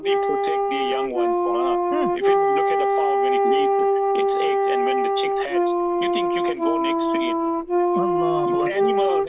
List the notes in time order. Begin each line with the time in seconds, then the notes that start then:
0.00 G4
1.10 F4
2.18 G4
5.46 F4
6.54 E4
7.64 F4
8.71 G4